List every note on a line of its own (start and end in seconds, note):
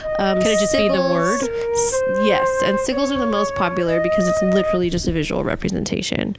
0.00 0.93 D#5
0.93 1.42 C#5
1.42 1.90 A#4
1.91 2.88 C5
2.90 3.84 C#5
3.84 4.81 D#5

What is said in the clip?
Um, Could it just be the word? s- Yes, and sigils are the most popular because it's literally just a visual representation.